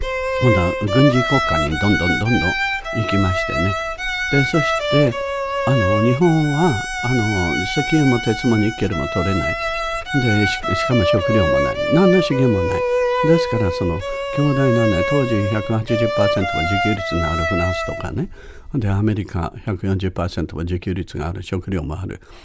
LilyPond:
\new Staff \with { instrumentName = "violin" } { \time 4/4 \tempo 4 = 106 c''4. d''8 e''4 fis''4 | g''4 e''2 fis''4 | e''8 d''8 cis''2 fis''4~ | fis''2.~ fis''8. e''16~ |
e''4.~ e''16 fis''4 e''8 d''8 cis''16~ | cis''8. d''4 b'2~ b'16~ | b'8. cis''2.~ cis''16 | d''4 f''4 e''2 | }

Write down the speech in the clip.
今度は軍事国家にどんどんどんどん行きましてね。で、そして、あの、日本は、あの、石油も鉄もニッケルも取れない。で、しかも食料もない。何の資源もない。ですから、その、強大なね、当時180%は自給率のあるフランスとかね、で、アメリカ140%は自給率がある、食料もある、